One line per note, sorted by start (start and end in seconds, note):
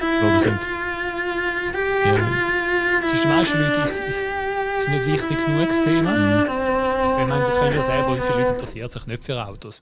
0.00 0.43 E4
0.48 1.74 F4
1.74 2.17 G4
2.19 3.02 F4
3.02 3.45 E4
3.46 3.89 D4
3.90 5.18 G4
5.20 6.04 E4
6.04 6.47 D4
6.47 7.28 C4
7.28 7.71 B3
7.76 8.17 C4
8.17 8.60 B3